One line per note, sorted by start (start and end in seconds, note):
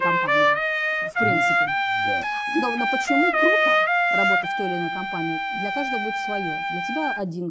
0.00 0.27 C5
0.27 0.55 D5
0.55 1.10 D#5
1.15 1.67 F5
1.67 2.22 G5
2.22 2.78 G#5
2.78 3.06 G5
3.07 3.33 F5
3.33 3.87 D#5
3.87 4.42 F5
4.43 7.21 G5